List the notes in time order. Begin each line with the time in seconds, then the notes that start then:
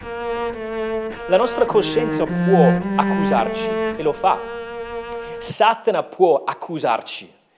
0.02 A#3
0.54 A3
1.15 A#3
1.70 D#3
2.28 F3
2.81 G3
3.40 A3
3.95 A#3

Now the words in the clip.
La nostra coscienza può accusarci e lo fa. Satana può accusarci.